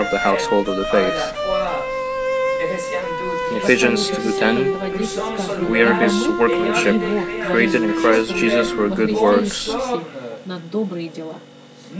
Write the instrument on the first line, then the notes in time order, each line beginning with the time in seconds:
violin
0.00 F5
0.32 A#4
0.65 D#5
1.35 D5
1.67 C5
3.02 B4
3.72 G4
5.58 F4
7.59 E4
8.26 F4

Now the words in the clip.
of the household of the faith. In Ephesians 2.10, we are His workmanship, created in Christ Jesus for good works.